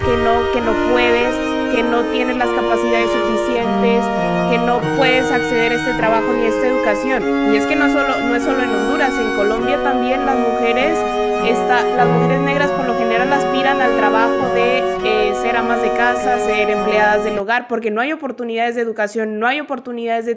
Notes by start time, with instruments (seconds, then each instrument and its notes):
0.00 double bass D#4, clarinet G4, violin A#4 D#5
0.59 double bass D4, clarinet F4
1.20 double bass C4, clarinet D#4
1.80 violin A4
2.38 double bass A#3, clarinet F4, violin A#4 D5
3.00 double bass G#3
3.59 double bass G3, clarinet A#3, violin D#5
4.17 double bass F3
4.79 double bass D#3, clarinet D#4, violin F#5
6.00 double bass G#3, violin G#4 C5
7.20 double bass C#4, clarinet C#4, violin F5
8.38 double bass A#3, violin F#4 F#5
9.60 double bass B3, clarinet B3, violin D#5
10.19 double bass A#3
10.80 double bass G#3, violin G#4
11.39 double bass F#3
11.99 double bass E3, violin C#5
12.59 double bass F#3, clarinet A#3, violin F#4
13.21 double bass G#3, clarinet B3
13.80 double bass A#3, clarinet C#4
14.38 double bass F#3, clarinet A#3
15.00 double bass B3, clarinet B3, violin D#5
15.60 double bass A#3
16.21 double bass G#3, violin G#4
16.78 double bass F#3